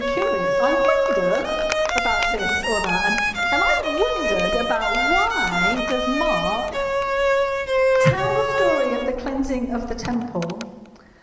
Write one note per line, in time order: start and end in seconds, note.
0.00 1.44 C#5
1.44 1.89 D#5
1.89 2.37 F5
2.38 2.62 F#5
2.62 2.86 A#5
2.86 3.34 G#5
3.34 3.82 F5
3.82 4.78 D#5
4.81 5.29 F5
5.30 5.51 F#5
5.51 5.75 F5
5.76 6.72 D#5
6.72 7.66 C#5
7.66 8.14 C5
8.18 9.14 C#5